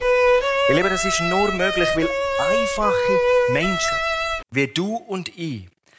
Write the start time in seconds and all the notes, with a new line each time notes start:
0.01 B4
0.41 C#5
0.81 E5
1.59 D#5
2.00 C#5
2.81 B4
3.60 E5